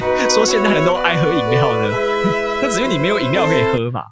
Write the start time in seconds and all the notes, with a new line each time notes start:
0.00 B3 D#4 F#4 B4
0.46 E4 C#5
0.94 F#4 B4 D5
1.44 A3
1.89 G#3 E4 E5
2.83 F#3 C5
3.32 C4 A4